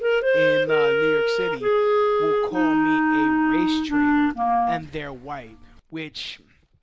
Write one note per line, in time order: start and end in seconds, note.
0.00 0.22 A#4
0.22 0.67 C5
0.67 1.58 A#4
1.60 2.50 G#4
2.50 3.87 D#4
3.87 4.32 D4
4.34 4.79 A#3